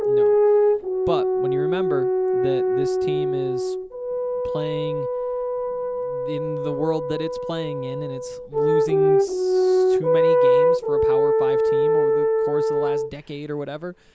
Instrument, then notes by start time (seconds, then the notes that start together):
horn
0.00 G#4
0.83 F#4
3.90 B4
8.52 A4
8.88 G4
9.27 F#4
10.02 B4
10.82 A4